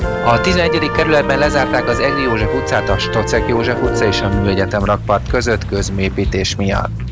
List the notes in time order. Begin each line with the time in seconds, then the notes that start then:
0.00 A3 F4 C5 F5
0.61 A#3 A#4 D5
0.89 A3
1.17 G3 D#4 D#5
1.49 A4
1.76 F3 F4 A#4 D5
2.37 D#3 G4 C5
2.97 F3 F4 A4
3.26 D#4
3.56 A#2 D4 F4 A#4